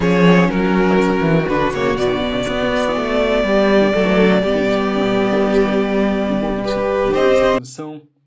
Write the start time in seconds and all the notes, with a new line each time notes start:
0.00 F3 C#4 G#4 C#5
0.48 F#3 F#4 A#4
1.20 E3
1.48 D3 D4 B4
1.74 C#3 A#3 C#5
1.96 B2 B3 D5
2.47 B3
2.96 A3
3.43 G3 G4
3.94 F#3 A3 A4
4.42 G3 B3 G4
6.64 G4 B4
7.13 C4 C5 D#5